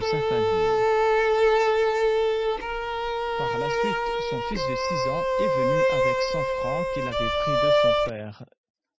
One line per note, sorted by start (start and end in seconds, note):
0.00 2.58 A4
2.61 4.54 A#4
4.55 7.11 C5
7.11 8.08 D5